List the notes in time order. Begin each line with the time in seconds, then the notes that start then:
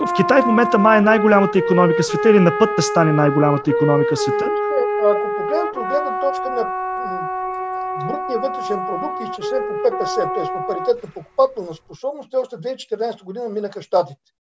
0.00 F4
1.03 G#4
1.55 A#4
2.07 G#4
3.68 A#4
4.16 G#4
5.75 F#4
9.39 G#4
9.91 F#4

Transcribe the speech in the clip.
В Китай в момента май е най-голямата економика в света или на път да стане най-голямата економика в света. Вижте, ако погледнете от гледна точка на брутния вътрешен продукт, изчислен по ППС, т.е. по паритет на покупателна способност, те още 2014 година минаха щатите.